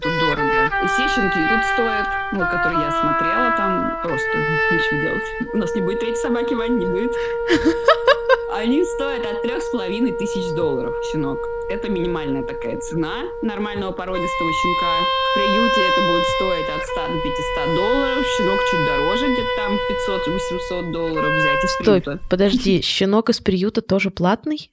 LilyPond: \new Staff \with { instrumentName = "oboe" } { \time 4/4 \tempo 4 = 88 b'8 a'8 g'2~ g'8 f'8 | e'2 a'2 | ais'1~ | ais'1~ |
ais'1~ | ais'8. c''2.~ c''16~ | c''8. b'2.~ b'16~ | b'2. c''4 | }